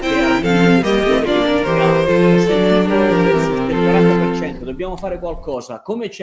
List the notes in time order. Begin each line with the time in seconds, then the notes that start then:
0.00 C4 E4 C5 G5
0.20 A#4
0.41 F3 C4 A4 F5
0.82 G3 A#3 G4 D#5
1.03 A3 C4
1.24 A#3 D4 F4 D5
1.46 A#4
1.63 E3 G4 C5
2.05 F3 F4 A4
2.47 F#3 D4 D5
2.87 G3 G4 A#4
3.10 F3
3.31 E3 C4
3.50 C3
3.69 F3 F4 A4